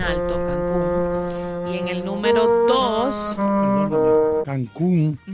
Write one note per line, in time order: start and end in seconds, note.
0.01 2.22 F3
2.22 2.78 A#3
2.79 3.34 G#3
3.36 3.89 G3
3.89 4.44 D#3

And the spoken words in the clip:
alto, Cancún. Y en el número 2, Perdóname. Cancún